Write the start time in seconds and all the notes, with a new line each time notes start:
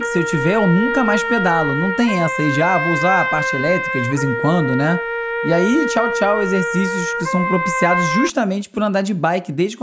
0.00 A#4
2.07 C5
4.16 A#4
7.25 C5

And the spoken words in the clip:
que se eu tiver, eu nunca mais pedalo. Não tem essa aí de, ah, vou usar a parte elétrica de vez em quando, né? E aí, tchau, tchau, exercícios que são propiciados justamente por andar de bike desde que